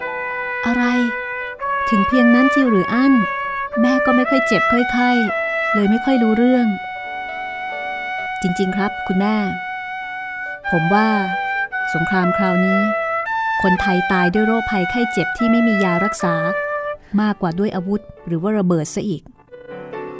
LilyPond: \new Staff \with { instrumentName = "trumpet" } { \time 4/4 \tempo 4 = 113 b'2. cis''4 | d''4 cis''2 d''4 | e''4 fis''4 e''4 fis''4~ | fis''1~ |
fis''1 | g''2 fis''4 e''4~ | e''4 a''4 g''4 fis''4~ | fis''4 e''4. d''4. | }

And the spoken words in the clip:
อะไรถึงเพียงนั้นจิวหรืออั้นแม่ก็ไม่ค่อยเจ็บค่อยไข้เลยไม่ค่อยรู้เรื่องจริง ๆ ครับ คุณแม่ผมว่าสงครามคราวนี้คนไทยตายด้วยโรคภัยไข้เจ็บที่ไม่มียารักษามากกว่าด้วยอาวุธหรือว่าระเบิดซะอีก